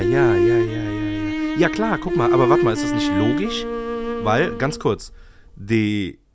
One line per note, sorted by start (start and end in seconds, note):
0.00 0.67 F4
0.67 2.05 D#4
2.08 2.74 F4
2.74 3.43 D4
3.43 4.81 A#3